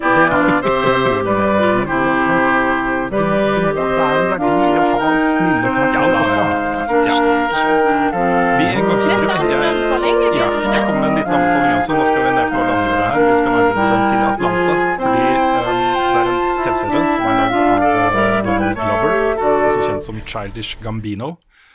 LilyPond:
<<
  \new Staff \with { instrumentName = "flute" } { \time 4/4 \tempo 4 = 96 d''4 e''4 d''4 c''4~ | c''4 d''4 dis''4 f''4 | g''2 f''2 | g''4 f''4 dis''2 |
d''4 dis''4 f''4 g''4 | f''2 g''4 gis''4 | g''4 a''8 g''8 a''4. g''8 | f''4 e''8 f''16 g''16 e''4 d''4 | }
  \new Staff \with { instrumentName = "oboe" } { \time 4/4 g'8 f'8 c''4 b'4 g'4~ | g'4 b'4 c''4 ais'4~ | ais'4 c''2 ais'4~ | ais'4 a'4 ais'4 c''4 |
ais'2 gis'4 g'4 | c''4 ais'2 gis'4 | c''2. e''4~ | e''8 d''4 cis''16 b'16 cis''4 a'4 | }
  \new Staff \with { instrumentName = "clarinet" } { \time 4/4 e'8 d'8 g'4. f'8 e'4~ | e'4 g'2 f'4 | dis'2. d'4 | dis'8 d'8 c'4 g'4 f'4~ |
f'4 ais8 c'8 d'4 dis'4~ | dis'4 d'4 e'4 f'4 | e'4 f'2 e'4 | f'8 a'8 ais'8 e'8 a'8 g'8 fis'4 | }
  \new Staff \with { instrumentName = "bassoon" } { \time 4/4 b4 c'4 g4 c4~ | c4 g4 c'4 d'4 | dis'4 c'4 gis4 ais4 | dis4 f4 g4 a4 |
ais8 gis8 g4 f4 dis4 | gis4 ais4 g4 f4 | c'4 f'4. e'8 d'8 cis'8 | d'4 g4 a4 d4 | }
>>